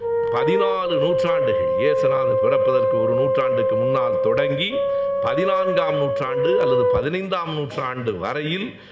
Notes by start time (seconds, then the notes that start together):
0.00 A#4
0.81 C5
4.69 C#5
6.26 B4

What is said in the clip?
பதினாலு நூற்றாண்டுகள். இயேசுநாதர் பிறப்பதற்கு ஒரு நூற்றாண்டுக்கு முன்னால் தொடங்கி பதினான்காம் நூற்றாண்டு அல்லது பதினைந்தாம் நூற்றாண்டு வரையில்